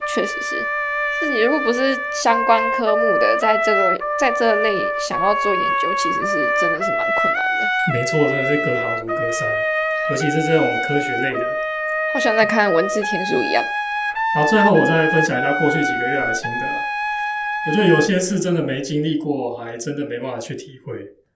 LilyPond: \new Staff \with { instrumentName = "trumpet" } { \time 4/4 \tempo 4 = 106 d''1 | c''4 d''4 e''4 d''4~ | d''4 cis''2 d''4 | e''4 fis''4 e''2 |
dis''2 fis''2 | dis''2. gis''4~ | gis''4 a''4 gis''4 fis''4~ | fis''4 gis''2. | }